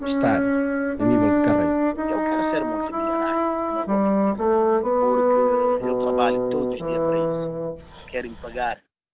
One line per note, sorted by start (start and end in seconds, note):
0.00 0.97 C#4
0.98 1.95 D4
1.96 2.91 D#4
2.91 3.86 E4
3.86 4.35 G3
4.38 4.82 A3
4.82 5.78 B3
5.78 6.75 B2
6.78 7.75 E3